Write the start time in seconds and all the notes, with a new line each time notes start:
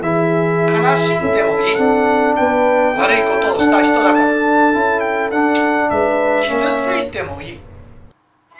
0.00 E3 E4 G#4 E5
1.20 C#4 A4
1.74 C4 D4 F#5
2.35 B3 B4 G5
2.94 C#4 E4 A4
3.56 D4 F#5
4.14 A5
4.73 C#4 E4
5.00 G5
5.31 D4 F#5
5.89 G#3 B4 E5
6.46 A#3 C#4
6.53 C#5